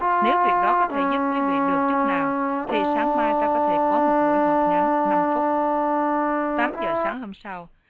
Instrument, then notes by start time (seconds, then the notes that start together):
trombone
0.00 F4
0.89 C#4
2.69 D4
6.73 E4